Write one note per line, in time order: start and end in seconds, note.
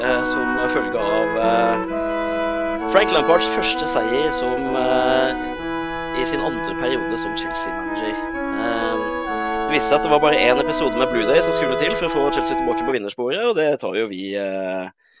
0.00 0.94 B2
0.00 0.92 D#4
0.00 0.95 F#4
0.00 1.85 B4
0.93 1.40 E3
0.93 4.62 E4
0.93 1.40 G#4
1.40 1.87 F#3
1.40 1.86 A4
1.86 2.78 G#3
1.86 2.78 B4
1.86 2.77 E5
2.77 3.70 A3
2.77 3.72 C#5
2.77 5.54 F#5
3.70 4.62 B3
3.70 8.32 B4
4.62 5.55 B2
4.62 5.56 D#4
5.55 7.42 E3
5.55 10.18 E4
5.55 9.24 G#5
7.42 7.84 E4
7.84 8.31 D#4
8.32 8.77 C#4
8.32 10.17 C#5
8.77 9.23 B3
9.24 10.18 A3
9.24 10.62 F#5
10.17 11.10 B3
10.17 11.10 D#4
10.17 12.92 B4
10.63 12.01 E5
11.10 12.02 E3
11.10 12.02 G#4
12.02 12.92 E4
12.02 12.92 G#5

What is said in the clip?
som følge av Frank Lampards første seier som, uh, i sin andre periode som Chelsea-manager. Uh, det viste seg at det var bare én episode med Blue Day som skulle til for å få Chelsea tilbake på vinnersporet, og det tar jo vi uh,